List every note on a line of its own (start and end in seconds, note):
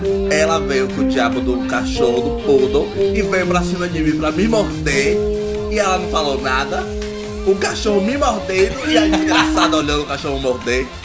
0.00 0.96 G3
0.96 1.94 C4
1.95 2.41 A#3
2.41 2.91 G#3
2.96 3.42 G3
3.42 3.91 F3
3.91 4.89 D#3
4.91 7.84 G#3
7.84 8.83 C#4
8.83 9.81 D#4